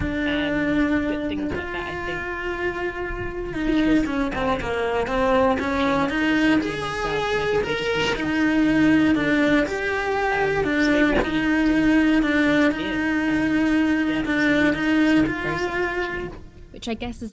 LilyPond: \new Staff \with { instrumentName = "cello" } { \time 4/4 \tempo 4 = 118 d'2. f'4~ | f'2. dis'4 | cis'8 c'8 ais4 c'4 cis'4 | dis'4 gis'2 ais'4 |
dis'2 d'4 g'4~ | g'4 d'4 dis'2 | d'4 dis'2. | d'4 dis'4 f'2 | }